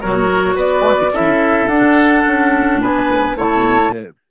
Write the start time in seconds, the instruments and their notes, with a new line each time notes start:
0.00 bassoon F#3, clarinet F#4, oboe A#4, flute C#5
0.55 bassoon B3, oboe B4, flute D5
1.12 bassoon C#4, clarinet E4, oboe A4, flute E5
1.67 bassoon D4, clarinet D4, flute F#5
2.26 bassoon C#4
2.80 bassoon B3, oboe B4, flute G#5
3.35 bassoon A3, clarinet E4, oboe C#5, flute A5